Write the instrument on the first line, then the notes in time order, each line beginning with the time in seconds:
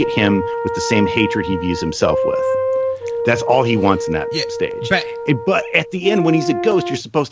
horn
0.00 A#4
2.00 C5
3.00 A#4
6.00 F4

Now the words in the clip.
at him with the same hatred he views himself with. That's all he wants in that Yeah, stage. but- but at the end, when he's a ghost, you're supposed